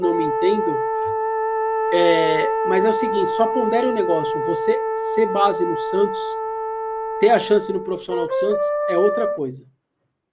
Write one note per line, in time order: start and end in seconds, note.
0.01 8.07 A4
8.08 8.29 A#4
8.29 8.50 C5
8.50 9.38 D5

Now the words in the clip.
Não Me Entendo, é, mas é o seguinte, só pondere o um negócio, você ser base no Santos ter a chance no profissional do Santos é outra coisa.